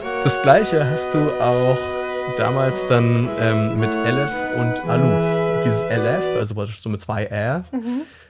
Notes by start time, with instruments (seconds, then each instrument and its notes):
0.00 double bass A#3, horn F#4, violin C#5, clarinet F#5
0.53 double bass B3, violin B4, clarinet D#5
2.69 double bass F#3
3.23 double bass G#3, horn E4, clarinet E5
3.78 double bass A3, violin C#5, clarinet F#5
4.30 double bass B3, horn D#4, violin B4
4.82 double bass E3, horn G#4, clarinet E5
5.90 double bass B3, horn F#4, clarinet D5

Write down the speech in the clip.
Das gleiche hast du auch damals dann ähm, mit Elef und Aluf. Dieses Elef, also so mit zwei R, mhm.